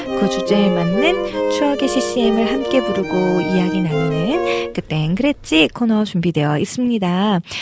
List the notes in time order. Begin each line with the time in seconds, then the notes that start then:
0.00 C4 G4 C5 D#5
0.44 F3 G#4 D5
0.89 G3 G4 B4
1.11 F4
1.29 G#3 D#4 C5
1.73 F4 A#4 D5
2.14 G3 G4 D#5
2.40 G#3
2.59 A#3 F4 D5
2.99 D#3 D#4 G5
3.45 D#4
3.88 A3 C4 C5 F5
4.10 D#5
4.30 A#3 F4 A#4 C#5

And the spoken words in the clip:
그 주제에 맞는 추억의 CCM을 함께 부르고 이야기 나누는 그땐 그래 그랬지 코너 준비되어 있습니다.